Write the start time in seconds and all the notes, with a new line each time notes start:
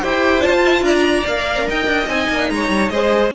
0.00 E4 G4 C5 G5
0.41 F4 A5
0.81 D4 D5 A#5
1.26 A#3 A#4 F5
1.68 D#4 D#5 G5
1.86 D4
2.07 C4 D#4 G#5
2.29 A#3
2.49 G#3 C#5 A#5
2.68 G3
2.89 G#3 G#4 C5 D#5